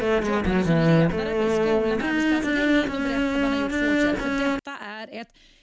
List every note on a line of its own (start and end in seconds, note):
0.00 0.22 A3
0.22 0.44 G#3
0.45 0.65 F#3
0.65 1.09 E3
1.11 1.99 A3
2.00 2.43 D#4
2.43 2.86 D4
2.87 3.70 C#4
3.70 4.14 D4
4.19 4.59 C#4